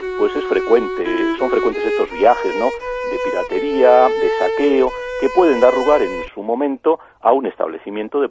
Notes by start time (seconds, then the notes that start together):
0.00 F#4
1.04 E4
1.38 F#4
1.72 G#4
2.09 A#4
2.79 B4
3.48 A4
4.87 B4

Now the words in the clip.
pues es frecuente, son frecuentes estos viajes, ¿no? De piratería, de saqueo, que pueden dar lugar en su momento a un establecimiento de